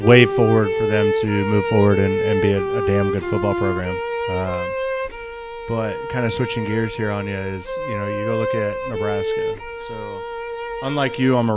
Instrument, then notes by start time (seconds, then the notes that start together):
violin
0.00 G4
0.62 A4
1.26 A#4
1.89 A4
2.54 G4
3.21 F4
3.83 A#4
4.45 C5
5.10 A#4
7.65 C5
8.92 A4
9.58 A#4